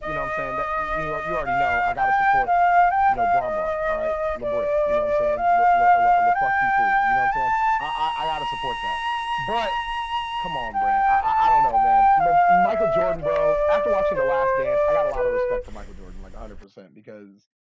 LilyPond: \new Staff \with { instrumentName = "flute" } { \time 4/4 \tempo 4 = 123 dis''2. f''4 | g''4 f''4 g''8 f''8 dis''4~ | dis''4 d''2 f''4~ | f''4 g''2 a''4 |
ais''1~ | ais''2 g''4 a''4 | g''4 f''4 e''4 d''4~ | d''4 c''4 d''4 b'4 | }